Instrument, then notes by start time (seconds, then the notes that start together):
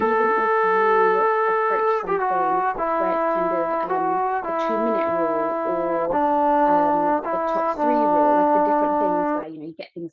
trombone
0.00 A4
2.07 G4
2.19 F#4
2.77 E4
3.88 F#4
4.43 E4
6.11 D4
7.24 E4
7.76 D4